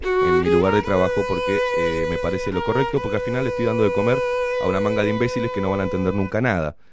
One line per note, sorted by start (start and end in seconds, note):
0.04 0.43 F#4
0.43 0.63 G#4
0.63 0.83 A#4
0.83 2.51 B4
2.52 2.94 A#4
2.96 6.31 B4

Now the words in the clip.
en mi lugar de trabajo, porque eh, me parece lo correcto, porque al final le estoy dando de comer a una manga de imbéciles que no van a entender nunca nada,